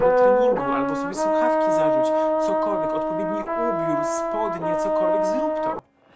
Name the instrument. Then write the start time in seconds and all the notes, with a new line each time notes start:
trombone
0.00 B3
0.57 C#4
1.15 D#4
3.46 E4
4.60 D#4